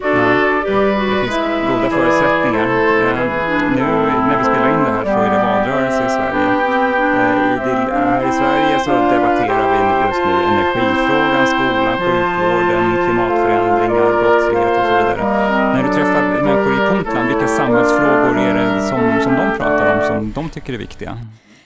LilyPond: <<
  \new Staff \with { instrumentName = "flute" } { \time 4/4 \tempo 4 = 95 d''2 e''4 d''4 | c''4 b'4 a'4 c''4 | d''4 e''4 g''2 | e''8 f''8 g''4 f''4 g''4 |
a''4 g''2 a''4~ | a''4 f''4 d''4 f''4 | dis''4 d''2 cis''4 | d''4 e''2 d''4 | }
  \new Staff \with { instrumentName = "oboe" } { \time 4/4 a'4 b'2 gis'4 | a'4 gis'4 e'2 | g'1~ | g'4 c''4. b'8 c''4~ |
c''1~ | c''2 ais'4 c''4 | ais'4 a'4 ais'4 a'8 g'8 | f'4 ais'4 a'8 g'8 fis'4 | }
  \new Staff \with { instrumentName = "clarinet" } { \time 4/4 fis'4 g'8 fis'8 e'2~ | e'4. d'8 c'2 | b4 c'4 d'8 c'8 d'4 | c'8 d'8 e'4 f'4 g'4 |
f'4 e'2 f'4~ | f'1 | ais8 c'8 d'4 g'4 e'4 | d'2 cis'4 a4 | }
  \new Staff \with { instrumentName = "bassoon" } { \time 4/4 d'4 g4 gis4 e4 | a4 e4 a,4 a4 | g4 c'4 b2 | c'2 d'4 e'4 |
f'4 c'2 f4~ | f4 a4 ais4. a8 | g4 fis4 g4 a4 | ais8 a8 g4 a4 d4 | }
>>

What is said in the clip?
Ja. Det finns goda förutsättningar. Eh, nu när vi spelar in det här så är det valrörelse i Sverige. Eh, i här i Sverige så debatterar vi just nu energifrågan, skolan, sjukvården, klimatförändringar, brottslighet och så vidare. När du träffar människor i Puntland, vilka samhällsfrågor är det som, som de pratar om, som de tycker är viktiga?